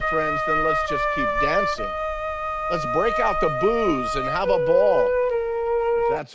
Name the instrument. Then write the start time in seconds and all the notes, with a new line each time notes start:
flute
0.00 D#5
0.87 D5
1.76 D#5
4.43 B4
5.29 A#4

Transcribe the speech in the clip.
friends, then let's just keep dancing. Let's break out the booze and have a ball, if that's